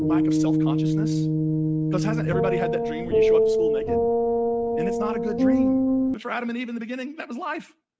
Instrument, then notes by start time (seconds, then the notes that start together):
tuba
0.00 D#3
2.31 A#3
3.09 A3
3.87 A#3
5.38 C4